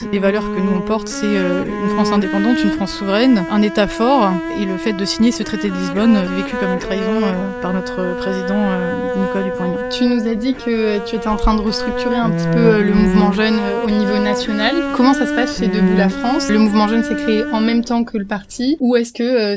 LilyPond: \new Staff \with { instrumentName = "cello" } { \time 4/4 \tempo 4 = 108 gis2 cis'4 gis4 | dis'4 e'2.~ | e'4.~ e'16 dis'8 cis'8 c'8 cis'8 b16~ | b16 a4 b2~ b8.~ |
b2. ais4~ | ais4 b4 e4 fis4 | ais4 b4 cis'4 d'4 | fis4 cis'4 d'2 | }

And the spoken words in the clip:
Les valeurs que nous on porte, c'est une France indépendante, une France souveraine, un État fort et le fait de signer ce traité de Lisbonne est vécu comme une trahison par notre président Nicolas Dupont-Aignan. Tu nous as dit que tu étais en train de restructurer un petit peu le mouvement jeune au niveau national. Comment ça se passe chez Debout la France? Le mouvement jeune s'est créé en même temps que le parti ou est-ce que euh,